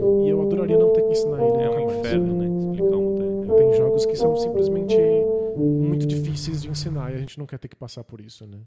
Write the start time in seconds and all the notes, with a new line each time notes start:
0.00 G3
0.67 A3
1.37 A#3
2.10 F3
2.77 G3
3.48 A3
4.19 A#3
4.53 G3
4.87 A3
5.55 D3